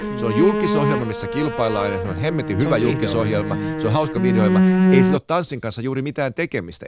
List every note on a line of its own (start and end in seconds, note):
0.00 1.01 G#3
1.01 2.05 A#3
2.08 4.15 D#3
4.15 5.17 F#3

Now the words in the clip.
Hmm. Se on julkisohjelma, missä kilpaillaan, se on hemmetin hyvä julkisohjelma, hmm. se on hauska videohjelma. Ei sillä ole tanssin kanssa juuri mitään tekemistä.